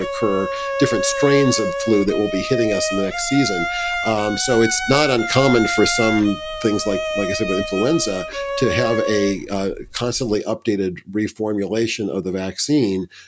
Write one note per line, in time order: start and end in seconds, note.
0.00 2.07 C#5
2.08 3.10 D#5
3.10 4.14 F5
4.17 5.17 F#5
5.17 6.21 F5
6.24 8.30 D#5
8.32 9.35 C#5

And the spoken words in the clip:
occur, different strains of flu that will be hitting us in the next season. Um, so it's not uncommon for some things like like I said with influenza to have a uh, constantly updated reformulation of the vaccine